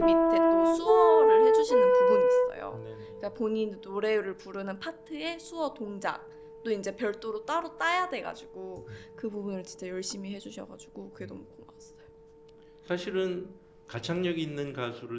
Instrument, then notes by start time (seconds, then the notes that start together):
horn
0.00 E4
0.85 A4
1.69 B4
2.53 A4